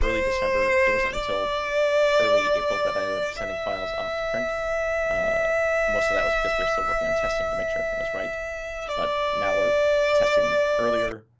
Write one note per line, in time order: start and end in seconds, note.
0.01 1.12 C5
1.13 3.35 D5
3.36 8.88 E5
8.88 11.10 D5